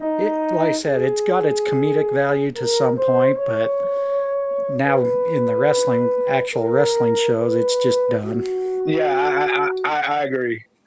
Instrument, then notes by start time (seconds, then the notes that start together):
horn
0.00 D#4
0.83 G#4
2.55 A#4
2.97 C5
3.35 C#5
4.84 B4
6.52 A#4
7.38 B4
8.24 F#4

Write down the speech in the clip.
it like I said, it's got its comedic value to some point, but now in the wrestling, actual wrestling shows, it's just done. Yeah, I I, I agree.